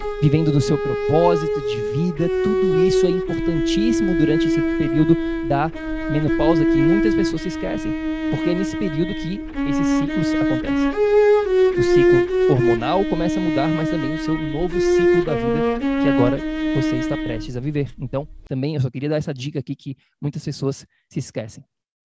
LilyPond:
\new Staff \with { instrumentName = "viola" } { \time 4/4 \tempo 4 = 110 gis'1 | fis'2 e'2~ | e'2~ e'8 dis'4 e'8~ | e'4. dis'2~ dis'8~ |
dis'4. cis'4 dis'4 cis'8 | gis'4 fis'8 f'4 fis'8 f'8 dis'8~ | dis'2. f'4 | ais4 cis'4 dis'2 | }